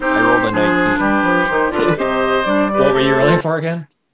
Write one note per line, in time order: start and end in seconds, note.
0.00 0.49 C4
0.00 0.48 D#4
0.00 0.50 G4
0.00 0.97 C5
0.50 0.99 F3
0.50 1.48 D4
0.50 0.99 G#4
0.97 1.22 G3
0.97 1.73 G4
0.97 1.46 B4
1.22 1.47 F3
1.46 1.71 D#3
1.46 1.70 D#4
1.46 1.70 C5
1.70 1.95 D3
1.70 1.95 F4
1.70 1.97 B4
1.70 1.95 D5
1.96 2.45 C3
1.96 2.45 G4
1.96 2.71 C5
1.96 2.45 D#5
2.45 2.93 G3
2.45 2.70 D4
2.45 2.94 D5
2.73 3.19 G4
2.73 2.93 B4
2.93 3.41 A3
2.93 3.41 A4
2.93 3.41 C5
3.19 3.41 F4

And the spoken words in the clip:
I rolled a 19. What were you rolling for again?